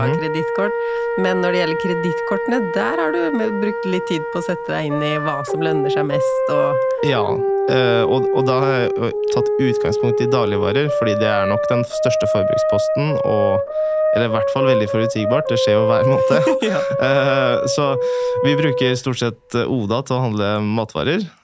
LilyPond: \new Staff \with { instrumentName = "horn" } { \time 4/4 \tempo 4 = 101 ais'1~ | ais'1~ | ais'16 d''4 g'4 c''4. ais'16 | gis'16 g'2. gis'8.~ |
gis'2~ gis'16 d''4.~ d''16 | dis''2 cis''4 dis''4 | cis''8 c''8 cis''8 dis''8 c''2 | cis''2 b'2 | }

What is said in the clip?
har mhm. kredittkort. Men når det gjelder kredittkortene, der har du brukt litt tid på å sette deg inn i hva som lønner seg mest, og Ja, eh, og, og da har jeg tatt utgangspunkt i dagligvarer, fordi det er nok den største forbruksposten. og eller i hvert fall veldig forutsigbart, det skjer jo hver måned. ja. Eh, så vi bruker stort sett Oda til å handle matvarer.